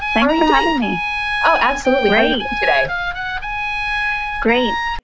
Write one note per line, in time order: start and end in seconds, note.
0.00 0.26 G#5
0.28 0.80 A#5
0.81 1.84 G#5
1.84 2.36 G5
2.39 2.88 G#5
2.88 3.14 F5
3.14 3.40 F#5
3.41 4.46 G#5
4.48 4.99 A#5